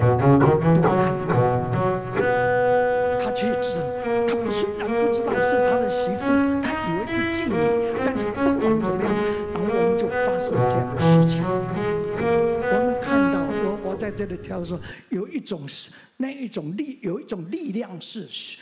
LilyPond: \new Staff \with { instrumentName = "double bass" } { \time 4/4 \tempo 4 = 138 b,8 cis8 dis8 e8 fis4 b,4 | fis4 b2.~ | b4~ b16 ais4 gis4 ais8.~ | ais16 b2 cis'4 dis'8.~ |
dis'16 e'4 ais4 c'8 gis8 cis'8 a16~ | a16 fis8 gis4. ais4 b8.~ | b16 b,4 e4 fis8. gis4 | ais4 b4 cis'4 gis4 | }